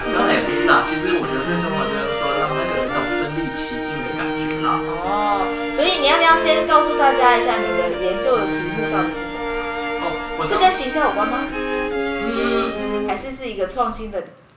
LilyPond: <<
  \new Staff \with { instrumentName = "violin" } { \time 4/4 \tempo 4 = 146 dis''4 ais''4 g''8 gis''8 ais''4~ | ais''4 f''4 dis''4 f''4 | g''1~ | g''16 f''2 d''4 dis''8.~ |
dis''16 d''4. dis''8 f''4 d''8.~ | d''16 g''2 f''4.~ f''16~ | f''2 g''2 | gis''4 f''4 dis''2 | }
  \new Staff \with { instrumentName = "violin" } { \time 4/4 ais'2. dis''4~ | dis''4 d''4 c''4 ais'4~ | ais'1~ | ais'2.~ ais'16 c''8.~ |
c''16 ais'2 c''4 ais'8.~ | ais'1~ | ais'1 | gis'2 g'4 gis'4 | }
  \new Staff \with { instrumentName = "viola" } { \time 4/4 g'4 f'4 dis'8 f'8 g'8 gis'8 | ais'4. gis'8 g'8 gis'8 g'8 f'8 | dis'1~ | dis'16 d'2 g'4 f'8.~ |
f'1~ | f'16 dis'2 d'4.~ d'16~ | d'2 dis'2~ | dis'4 cis'4 ais4 c'4 | }
  \new Staff \with { instrumentName = "cello" } { \time 4/4 dis'4 d'4 dis'4 dis8 f8 | g8 gis8 ais4 c'4 d'4 | dis'2 dis2~ | dis16 ais2. a8.~ |
a16 ais2 a4 ais8.~ | ais16 dis2 ais4.~ ais16~ | ais2 dis'4 cis'4 | c'4 cis'2 gis4 | }
>>